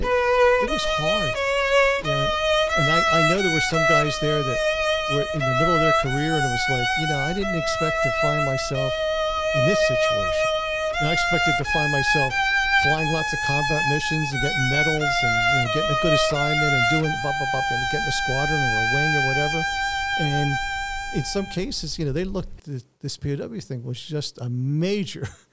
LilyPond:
\new Staff \with { instrumentName = "violin" } { \time 4/4 \tempo 4 = 89 b'4 dis''4 cis''4 dis''4 | e''4 fis''8 e''8 dis''2 | e''4 fis''2 e''4~ | e''4 dis''2.~ |
dis''16 f''4 gis''4 g''4 gis''8.~ | gis''4~ gis''16 fis''4 f''4 dis''8.~ | dis''16 f''4 g''2~ g''8.~ | g''1 | }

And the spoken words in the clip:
it, it was hard, you know, and I, I know there were some guys there that were in the middle of their career and it was like, you know, I didn't expect to find myself in this situation. You know, I expected to find myself flying lots of combat missions and getting medals and you know getting a good assignment and doing blah blah blah and getting a squadron or a wing or whatever. And in some cases, you know, they looked at this POW thing was just a major